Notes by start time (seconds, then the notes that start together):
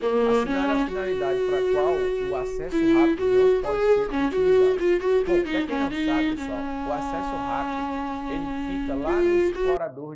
0.01 A#3
0.46 C#4
0.88 F#4
2.71 E4
3.18 F#4
3.64 G#4
4.10 C#4
4.31 F#4
4.79 F4
5.00 F#4
5.26 F4
5.45 D#4
5.69 C#4
5.90 D#4
6.36 C#4
9.07 F4
9.54 F#4